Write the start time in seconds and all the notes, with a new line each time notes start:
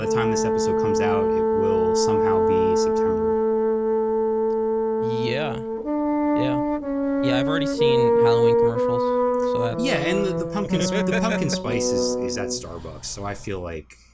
0.00 A3
5.83 D4
6.80 C#4
7.76 A#3
8.71 B3
9.70 E3
10.68 F#3
11.62 B2